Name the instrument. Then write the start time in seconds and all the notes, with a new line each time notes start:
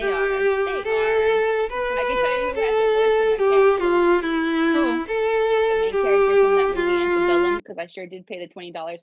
violin
0.00 G4
0.84 A4
1.69 B4
2.55 A4
3.38 G4
3.80 F4
4.22 E4
5.07 A4
5.91 G4
6.75 F4